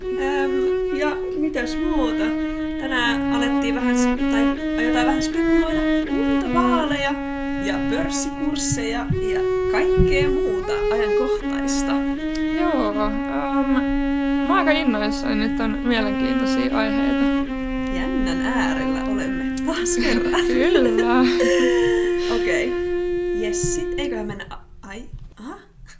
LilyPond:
\new Staff \with { instrumentName = "viola" } { \time 4/4 \tempo 4 = 79 fis'2 dis'2 | cis'4 b8 cis'8 dis'4 e'8 dis'8 | cis'8 b8 cis'2. | fis'2 gis'4 cis'4 |
dis'4 cis'2.~ | cis'4 c'4 cis'4 c'4~ | c'2 f'2~ | f'1 | }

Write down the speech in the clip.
Öm, ja mitäs muuta? Tänään alettiin vähän, tai aiotaan vähän spekuloida kuntavaaleja ja pörssikursseja ja kaikkea muuta ajankohtaista. Joo. Um, mä aika innoissani, nyt on mielenkiintoisia aiheita. Jännän äärellä olemme taas kerran. Kyllä. Okei. Okay. Jes, sit eiköhän mennä... a- Ai, aha.